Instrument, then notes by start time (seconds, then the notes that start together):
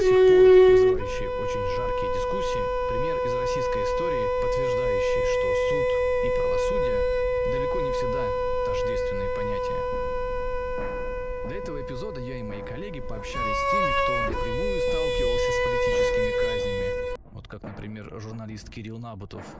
viola
0.00 F#4
0.98 B4
13.34 C#5
14.32 B4